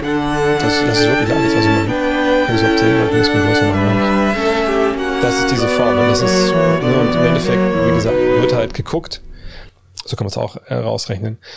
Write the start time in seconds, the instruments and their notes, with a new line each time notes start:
0.00 cello D3, viola D4, violin A4 F#5
0.64 cello D4
0.94 violin G5
1.25 cello C#4, viola E4, violin A5
1.86 cello B3, viola D4, violin B4 G5
2.50 cello C#4, viola E4, violin A4
3.08 viola D4, cello D4, violin F#5
3.72 cello G3, violin B4 E5
4.34 cello A3, viola C#4, violin A4
4.66 violin G4
4.93 cello A#3, violin F#4 F#5
5.57 viola B3, cello B3, violin D5
6.18 cello F#3, viola A#3, violin C#5
6.52 cello E3
6.80 cello D3, viola B3, violin D5
7.12 cello E3
7.43 cello F#3, viola A#3, violin C#5
7.72 cello E2, violin E4
8.04 cello B2, viola F#3, violin D#4 B4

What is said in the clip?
Das, das ist wirklich alles. Also man könnte es überhaupt sehen, weil ich muss mir größer machen, glaube ich. Das ist diese Formel. Das ist, ne, und im Endeffekt, wie gesagt, wird halt geguckt, so kann man es auch herausrechnen,